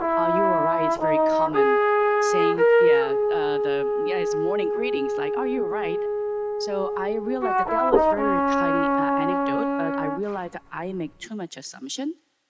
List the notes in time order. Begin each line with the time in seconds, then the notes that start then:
0.00 E4
0.99 D#4
1.54 G#4
2.57 A#4
3.06 G#4
7.41 F#4
7.67 E4
7.95 D#4
8.17 C#4